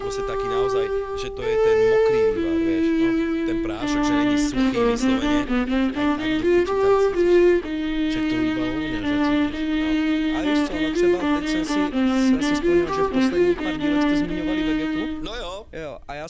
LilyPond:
\new Staff \with { instrumentName = "viola" } { \time 4/4 \tempo 4 = 126 g'2. a'4~ | a'4 e'2. | d'4. c'8 ais8 c'8 d'8 b8 | c'8 d'8 dis'8 f'8 g'4 f'4 |
dis'2. d'4 | dis'2 d'8 dis'8 f'8 d'8 | dis'8 d'8 c'4 d'8 f'8 g'8 c'8 | f'8 dis'8 d'4 dis'2 | }